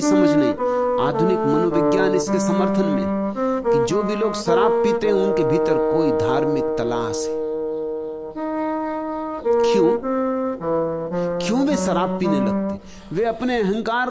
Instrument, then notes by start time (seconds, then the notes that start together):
bassoon
0.00 D4
0.57 B3
1.12 A3
1.69 D3
2.26 G3
3.34 C4
3.63 A#3
3.88 G#3
4.44 A#3
5.01 D#3
8.34 D#4
9.43 A#3
10.01 C4
10.59 E3
11.09 F3
11.69 F#3
12.21 G3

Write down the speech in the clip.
समझ नहीं, आधुनिक मनोविज्ञान इसके समर्थन में कि जो भी लोग शराब पीते हैं, उनके भीतर कोई धार्मिक तलाश है। क्यों? क्यों वे शराब पीने लगते? वे अपने अहंकार